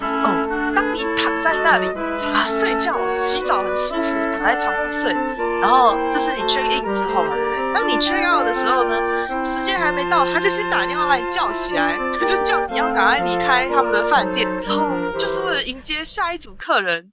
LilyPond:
<<
  \new Staff \with { instrumentName = "flute" } { \time 4/4 \tempo 4 = 123 a'4. b'8 cis''4 dis''4 | e''2 fis''4 d''4 | e''4 fis''8. d''16 a''2 | g''4 a''4 ais''2 |
a''8 g''8 f''8 g''2~ g''8 | a''1~ | a''4 g''4 f''2 | d''4 c''4 ais'4 c''4 | }
  \new Staff \with { instrumentName = "oboe" } { \time 4/4 e'4 fis'8 gis'8 a'2 | b'4 a'4 cis''4 b'4 | a'2. d''4 | c''2 ais'8 c''8 d''4~ |
d''4 a'4 d''4 c''4~ | c''1 | d''2 c''8 ais'8 a'4 | ais'4 a'4 ais'2 | }
  \new Staff \with { instrumentName = "clarinet" } { \time 4/4 cis'4 d'4 e'4 fis'4 | e'8 d'8 cis'4 fis'2 | e'4 d'2 f'4 | e'4 fis'4 g'2 |
f'8 e'8 f'2 e'4 | f'1~ | f'4 g'4 c'4 f'4~ | f'4 dis'4 d'4 g'4 | }
  \new Staff \with { instrumentName = "bassoon" } { \time 4/4 a2. gis8 fis8 | gis4 a4 ais4 b4 | cis'4 d'4. c'8 ais4~ | ais4 a4 g8 a8 ais8 c'8 |
d'4. c'8 ais4 c'4 | f2. f'8 e'8 | d'8 c'8 ais4 a4 f4 | ais4 fis4 g8 f8 e4 | }
>>